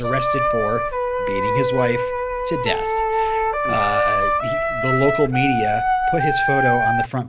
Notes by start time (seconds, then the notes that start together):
0.02 D5
0.91 B4
2.65 A4
3.53 D5
4.39 E5
5.31 F#5
6.18 G5